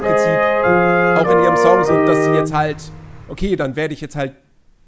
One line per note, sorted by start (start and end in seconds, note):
0.00 0.62 G#3
0.00 1.24 G#4
0.00 1.24 C5
0.00 0.62 D#5
0.62 1.25 F3
0.62 1.23 F5
1.23 1.87 A#3
1.23 1.87 F4
1.23 2.48 A#4
1.23 1.85 D5
1.85 2.51 D#3
1.85 2.49 G4
1.85 2.47 D#5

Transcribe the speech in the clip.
Prinzip auch in ihrem Song so, dass sie jetzt halt, okay, dann werde ich jetzt halt